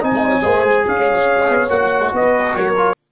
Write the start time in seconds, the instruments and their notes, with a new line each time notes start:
0.00 tuba C4, trombone D#4, horn D#5, trumpet G#5
0.24 horn C#5
0.42 tuba A#3, trombone G#4, horn C5
0.64 tuba G#3
0.87 tuba C#4, horn C#5, trumpet F5
1.49 tuba B3
1.68 tuba A#3, trombone F#4, trumpet F#5
2.12 tuba B3, horn B4, trumpet D#5
2.55 tuba F#3, horn A#4, trumpet C#5
2.77 trombone F4